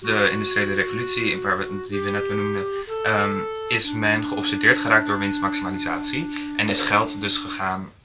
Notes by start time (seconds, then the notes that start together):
0.02 F#4
1.90 G4
2.87 A4
3.84 D4